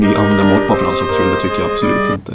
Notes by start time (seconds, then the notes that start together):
0.00 D#4 G4 A#4 D#5
0.36 D4
0.69 C4 C5
1.08 A#3
1.40 G#3 G#4
1.80 G3 D5